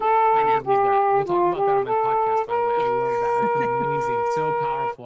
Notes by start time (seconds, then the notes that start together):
0.00 A4
0.64 G4
1.24 F4
1.55 G4
1.84 A4
2.47 A#4